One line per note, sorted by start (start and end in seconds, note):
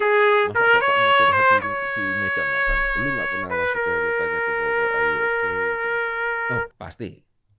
0.00 0.51 G#4
0.54 0.80 A#4
0.80 1.33 C#5
1.33 1.59 C5
1.61 3.48 C#5
3.49 3.75 B4
3.75 6.69 A#4